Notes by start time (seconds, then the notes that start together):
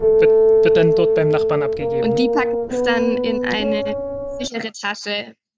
0.00 A3
1.79 A#3
2.69 B3
3.58 C#4